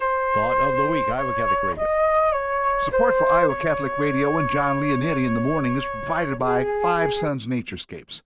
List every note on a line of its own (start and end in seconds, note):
0.00 1.15 C5
1.17 1.75 C#5
1.76 2.32 D#5
2.32 2.90 C#5
2.92 3.48 C5
3.48 6.39 C#5
6.42 7.29 G#4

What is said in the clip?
thought of the week, Iowa Catholic Radio. Support for Iowa Catholic Radio and John Leonetti in the morning is provided by Five Sons Naturescapes.